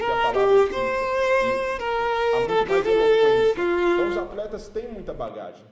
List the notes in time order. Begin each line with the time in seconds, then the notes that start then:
0.00 A#4
0.33 G4
0.71 C5
1.79 A#4
2.48 A4
2.68 G4
2.84 A4
3.56 F4